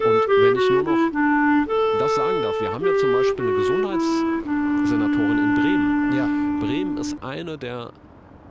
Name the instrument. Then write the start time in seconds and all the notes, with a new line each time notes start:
clarinet
0.00 A4
0.27 G4
0.55 F#4
0.83 E4
1.11 D4
1.66 A4
2.80 G4
3.35 F#4
3.87 E4
4.43 D4